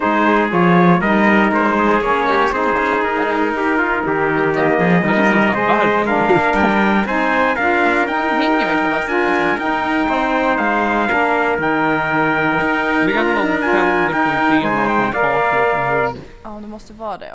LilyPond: <<
  \new Staff \with { instrumentName = "trumpet" } { \time 4/4 \tempo 4 = 119 c''4 cis''4 dis''4 c''4 | cis''4 c''4 ais'2~ | ais'4 dis''2. | f''4 g''4 gis''4 f''4 |
g''2 gis''4 g''4~ | g''4 f''2 g''4~ | g''2 ais''4 gis''4 | g''4 gis''8 g''8 f''2 | }
  \new Staff \with { instrumentName = "trumpet" } { \time 4/4 gis'2 ais'4. gis'8~ | gis'8 g'8 gis'2 g'8 f'8 | g'4. gis'8 ais'4 c''4 | ais'2 c''4 ais'4~ |
ais'1 | c''2 ais'2~ | ais'1~ | ais'4 c''4 d''2 | }
  \new Staff \with { instrumentName = "saxophone" } { \time 4/4 dis'4 f'4 dis'2 | cis'4 dis'2.~ | dis'4 ais4 dis'4 gis'4 | d'2 dis'4 f'4 |
dis'2 f'4 dis'4~ | dis'2 d'4 dis'4~ | dis'2 f'8 dis'8 f'4 | dis'2 ais'2 | }
  \new Staff \with { instrumentName = "cello" } { \time 4/4 gis4 f4 g4 gis4 | ais4 c'8 cis'8 dis'2 | dis4. f8 g4 gis4~ | gis8 ais8 g4 c'4 d'4 |
dis'2 d'4 dis'4 | c'4 gis4 ais4 dis4~ | dis4 dis'4 d'2 | dis'4 gis4 ais2 | }
>>